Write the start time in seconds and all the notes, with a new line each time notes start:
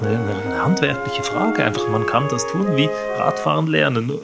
0.00 A#3 C#4 A#4 F#5
0.43 C4 D#4
0.86 C#4 F4 G#4
0.92 F5
1.30 D#4 F#4
1.73 F4 G#4 C#5
2.18 C#4 A#4
2.61 G#3 C5 D#5
3.07 F#4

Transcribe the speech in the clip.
eine, eine handwerkliche Frage. Einfach, man kann das tun, wie Radfahren lernen.